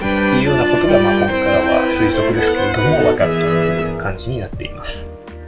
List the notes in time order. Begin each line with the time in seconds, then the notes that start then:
0.00 G3 D4 B4 G5
0.43 D4 F4 D5 A5
0.86 G3 G5
1.27 C4 E4 C5
1.70 B4
1.94 B3
2.12 A3 C5
2.33 B3 A4 F#5
2.56 C5
2.75 B2 D#4 B4
2.98 A4
3.16 E3 B3 G#4 E5